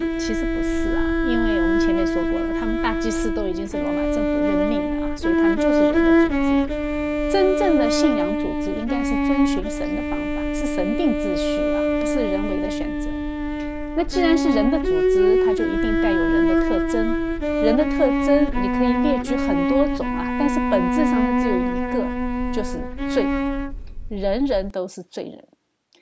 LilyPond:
\new Staff \with { instrumentName = "viola" } { \time 4/4 \tempo 4 = 81 e'1~ | e'4 d'2 e'8 d'8 | e'8 cis'8 d'2. | cis'4 d'2.~ |
d'2. cis'4 | fis'4 e'2~ e'8 d'8 | cis'4 b4 cis'4 b4~ | b2. cis'4 | }